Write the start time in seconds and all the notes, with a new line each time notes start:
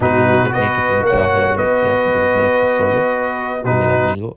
0.00 B2 D#4 F#4 B4
0.48 B3 F#4 B4 D#5
1.01 A#3 C#5 F#5
1.55 B3 B4 D#5
3.61 B2 D#4 F#4 B4